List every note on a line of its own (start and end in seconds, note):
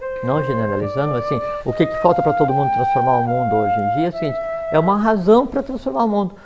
0.00 0.80 C5
0.80 1.63 D5
1.66 2.07 D#5
2.08 2.48 F5
2.48 3.26 G5
3.26 4.08 F5
4.11 4.94 E5